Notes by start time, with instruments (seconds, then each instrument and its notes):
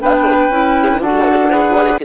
0.00 bassoon B3, clarinet D4, oboe B4, flute G5
0.48 bassoon C#4, clarinet E4
1.01 bassoon D4, clarinet F#4, oboe A4, flute F#5
1.49 clarinet G#4, oboe B4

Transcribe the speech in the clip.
casos de muchos agresores sexuales que